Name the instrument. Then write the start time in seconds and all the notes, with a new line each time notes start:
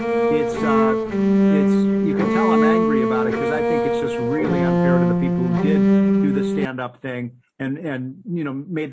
double bass
0.00 A#3
0.56 A3
1.10 G3
2.22 A3
3.34 A#3
4.47 F3
5.57 G3